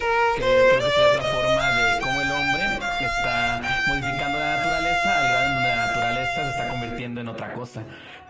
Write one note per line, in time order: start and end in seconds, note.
0.00 0.38 A#4
0.41 0.80 C5
0.80 1.20 D5
1.20 1.60 D#5
1.60 1.99 F5
1.99 2.79 G5
2.80 3.60 F5
3.62 4.01 G5
4.01 7.00 F5